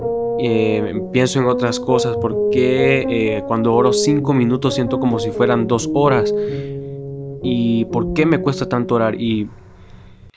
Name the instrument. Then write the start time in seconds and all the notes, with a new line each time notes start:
tuba
0.00 A#3
0.93 F#3
1.40 B3
1.88 A#3
2.30 G#3
2.76 A#3
3.02 C4
3.25 C#4
3.71 G#3
4.18 C#3
4.65 C#4
4.86 C4
5.11 A#3
5.32 G#3
5.56 F#3
5.79 D#3
6.03 G#3
6.48 C#3
7.43 F#3
7.90 F3
8.34 F#3